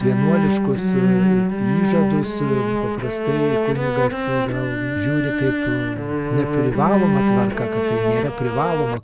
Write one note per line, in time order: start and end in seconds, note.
0.00 0.74 G3
0.76 1.50 F#3
1.50 2.23 G3
2.23 2.98 G#3
3.01 3.76 A3
3.76 4.11 B3
4.11 4.48 C4
4.51 5.96 D4
5.96 6.71 D3
6.74 7.49 G3
7.53 8.26 A3
8.26 8.97 A#3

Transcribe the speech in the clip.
vienuoliškus e, įžadus e, paprastai kunigas gal žiūri taip neprivaloma tvarka, kad tai nėra privaloma,